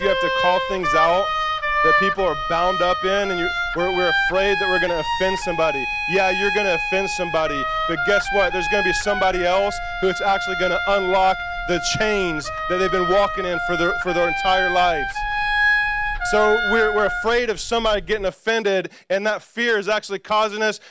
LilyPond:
\new Staff \with { instrumentName = "oboe" } { \time 4/4 \tempo 4 = 111 c''4. d''8 dis''4 d''4 | dis''2 f''4 g''4 | gis''4 ais''4 gis''2~ | gis''4.~ gis''16 dis''4 f''8 g''8 gis''16~ |
gis''8. fis''8 f''2~ f''8.~ | f''2. dis''4~ | dis''4 f''4 g''2 | gis''2 f''2 | }